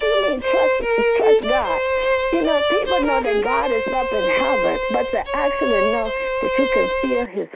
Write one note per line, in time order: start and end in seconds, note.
0.00 0.38 D5
0.41 0.81 C5
0.81 1.21 A#4
1.21 1.41 A4
1.42 1.63 D5
1.63 2.44 C5
2.44 2.84 D5
2.85 3.03 C5
3.03 3.23 A#4
3.24 3.43 G#4
3.43 3.62 A#4
3.62 5.23 C5
5.25 6.04 C#5
6.04 7.25 C5